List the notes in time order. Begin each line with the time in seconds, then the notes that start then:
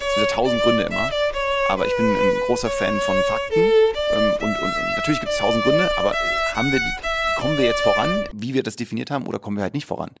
0.00 C#5
0.44 D5
0.90 E5
1.10 D5
1.33 C#5
1.76 B4
2.64 C#5
3.50 A4
3.94 D5
4.40 E5
5.25 D5
6.12 E5
6.54 F#5
7.03 E5
7.40 D5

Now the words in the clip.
Es sind ja tausend Gründe immer. Aber ich bin ein großer Fan von Fakten ähm, und, und, und natürlich gibt es tausend Gründe, aber äh, haben wir die, kommen wir jetzt voran, wie wir das definiert haben, oder kommen wir halt nicht voran?